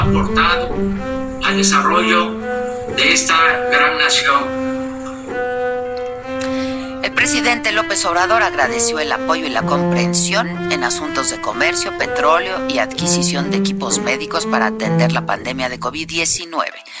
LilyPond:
\new Staff \with { instrumentName = "double bass" } { \time 4/4 \tempo 4 = 125 g8 a8 b8 g8 c'4 g4 | a4 b4 c'4 b4~ | b4 c'2 b4~ | b4 c'2 d'4 |
e'4 f'4 ais4 c'4 | f2 f'4 e'4 | f'4 b4 c'4 f4 | g4 gis4 a4 e4 | }